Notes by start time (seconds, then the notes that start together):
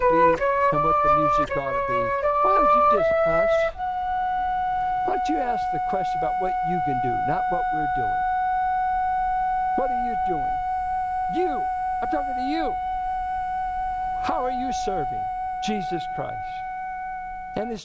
0.00 B4
0.39 C#5
0.72 D5
1.49 C#5
2.22 D5
2.96 E5
3.72 F#5